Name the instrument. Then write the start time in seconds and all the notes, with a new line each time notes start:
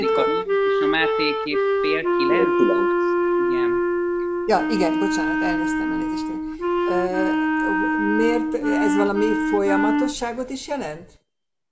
clarinet
0.00 A4
0.45 G4
0.97 A4
1.50 G4
2.01 F4
4.53 D#4
6.58 F4
7.09 D#4
8.58 D4
9.11 D#4
9.62 D4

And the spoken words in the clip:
hétkor. a miénk, és a Mátéké fél kilenc. Fél kilenc. Igen. Ja, igen, bocsánat, elnéztem, elnézést kérek. Miért ez valami folyamatosságot is jelent?